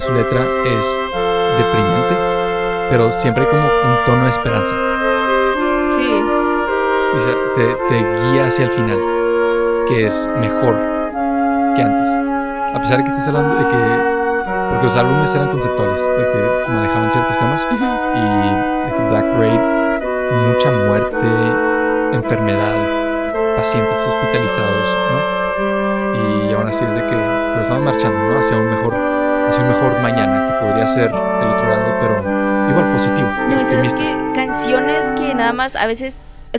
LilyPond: <<
  \new Staff \with { instrumentName = "flute" } { \time 4/4 \tempo 4 = 54 e''4 f''2. | dis''4 d''4 c''2 | cis''4 dis''4 f''4 gis''4 | fis''2 dis''4 gis''4 |
fis''4 e''4 dis''4 b'4 | e''2 d''2 | e''4 c''4 d''4 e''4 | d''8 c''8 b'4 a'2 | }
  \new Staff \with { instrumentName = "oboe" } { \time 4/4 c''2. d''4 | c''4. ais'4. a'4 | ais'4 gis'2. | fis'4 ais'4 b'2~ |
b'4. ais'8 b'4 fis'4 | b'4 c''2. | b'4 a'4 g'2 | a'4 g'2 fis'4 | }
  \new Staff \with { instrumentName = "clarinet" } { \time 4/4 g'4 a'2 ais'4~ | ais'8 a'16 g'16 f'4 g'4 f'4~ | f'4 dis'4 cis'2~ | cis'4 fis'2 e'4 |
dis'4 e'4 fis'4 dis'4 | e'4 a'2 g'4 | e'2 d'4 c'4 | a4 d'4 dis'4 d'8 c'8 | }
  \new Staff \with { instrumentName = "bassoon" } { \time 4/4 c'4 f2 ais4 | c'4 d'4 dis'4 f'4 | ais4 c'4 cis'2 | ais4 fis4 b4 e'4 |
dis'4 cis'4 b4 a4 | gis4 a4 fis4 g4 | gis4 a4 b4 c'4 | fis4 g4 c4 d4 | }
>>